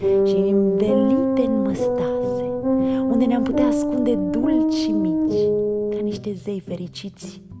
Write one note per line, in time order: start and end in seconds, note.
0.00 0.86 G3
0.86 1.74 C4
1.77 2.62 B3
2.62 3.51 C4
3.53 4.41 D4
4.42 5.27 D#4
5.27 6.16 G#3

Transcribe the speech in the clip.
și învelite în măstase, unde ne-am putea ascunde dulci și mici, ca niște zei fericiți